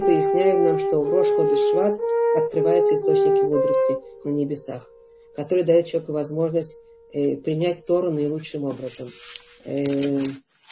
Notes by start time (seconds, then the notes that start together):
0.00 G4
1.01 G#4
1.98 A#4
2.52 G#4
3.01 G4
3.52 C5
4.01 A#4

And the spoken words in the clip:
поясняют нам, что в Рош Ходыш Шват открываются источники мудрости на небесах, которые дают человеку возможность Э, принять Тору наилучшим образом. Э,